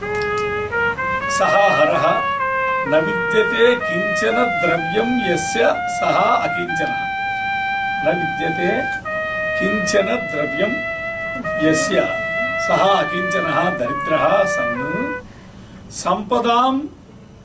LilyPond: \new Staff \with { instrumentName = "trumpet" } { \time 4/4 \tempo 4 = 126 gis'4. ais'8 c''8 cis''8 dis''4 | cis''4 c''4 ais'2 | dis''4 f''4 g''2 | f''2 g''2~ |
g''2. dis''4~ | dis''4 e''2. | dis''4 e''2 d''4~ | d''4 cis''4 d''4 b'4 | }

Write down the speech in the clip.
सः हरः न विद्यते किंचन द्रव्यं यस्य सः अकिञ्चनः। न विद्यते किंचन द्रव्यं यस्य सः अकिञ्चनः, दरिद्रः, सन्। सम्पदां